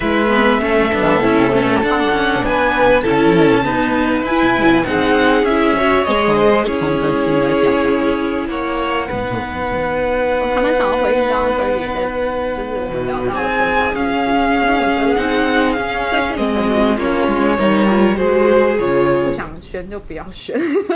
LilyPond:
<<
  \new Staff \with { instrumentName = "violin" } { \time 4/4 \tempo 4 = 99 e''2. fis''4 | gis''4 a''2 gis''4 | fis''4 e''4 dis''4 cis''4~ | cis''2 fis''2~ |
fis''1~ | fis''2 gis''4 f''4~ | f''4 fis''4 f''4 dis''4 | cis''2 c''4 cis''4 | }
  \new Staff \with { instrumentName = "violin" } { \time 4/4 b'4 a'2. | b'4 a'4 b'2 | gis'4. cis''4 c''8 gis'4~ | gis'2 cis''4 b'4~ |
b'1~ | b'2 gis'2~ | gis'2.~ gis'8 fis'8 | f'4 ais'4 gis'2 | }
  \new Staff \with { instrumentName = "viola" } { \time 4/4 e'8 b8 cis'8 d'8 e'8 cis'8 d'4~ | d'4 e'4 b4 e'4 | dis'4 e'8 fis'8 gis'4 e'4~ | e'2. dis'4~ |
dis'1~ | dis'2. cis'4~ | cis'4 dis'4 cis'4 c'4 | cis'4 dis'8 f'8 fis'4 f'4 | }
  \new Staff \with { instrumentName = "cello" } { \time 4/4 gis4 a8 b8 cis'8 a8 d'8 cis'8 | b4 cis'4 dis'4 e'4 | c'4 cis'4 gis4 cis'4~ | cis'2 ais4 b4~ |
b1~ | b4~ b16 b,8. c'4 cis'4~ | cis'4 c'4 cis'4 gis4 | ais8 gis8 g4 gis4 cis4 | }
>>